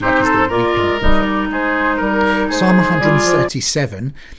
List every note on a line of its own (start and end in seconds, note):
0.00 0.48 C4
0.00 0.49 D#4
0.00 0.23 G4
0.00 0.50 C5
0.23 0.48 A4
0.48 0.73 A#3
0.48 0.99 F4
0.48 1.48 A#4
0.48 1.00 D5
0.76 1.01 G#3
0.99 1.49 G3
0.99 2.99 D#4
0.99 1.22 D#5
1.22 1.47 D5
1.49 1.99 G#3
1.49 1.96 G#4
1.49 2.00 C5
1.96 2.50 G3
1.96 2.46 A#4
1.96 2.50 A#4
2.48 3.00 G#3
2.48 3.48 G#4
2.48 2.99 C5
2.99 3.23 G3
2.99 3.49 F4
2.99 3.49 D5
3.23 3.48 F3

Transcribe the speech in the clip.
you like is the weeping prophet. Psalm 137